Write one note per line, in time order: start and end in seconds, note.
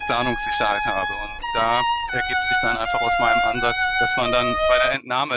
0.00 1.39 G#5
1.41 2.08 A#5
2.08 2.79 F#5
2.84 3.54 F5
3.54 4.22 F#5
4.22 4.93 D#5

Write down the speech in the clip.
Planungssicherheit habe. Und da ergibt sich dann einfach aus meinem Ansatz, dass man dann bei der Entnahme